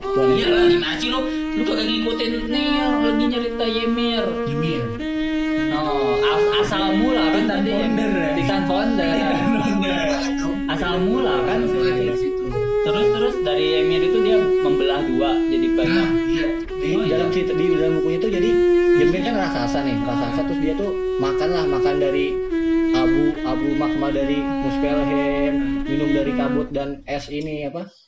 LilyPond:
\new Staff \with { instrumentName = "viola" } { \time 4/4 \tempo 4 = 72 g'8 f'8 dis'2 d'4 | ais2 dis'4 gis'4 | dis'4 cis'2.~ | cis'4 fis'2 gis'4 |
fis'2 e'2 | fis'2 f'4 cis'4~ | cis'4 fis'2 e'4 | dis'4 cis'2 dis'8 b8 | }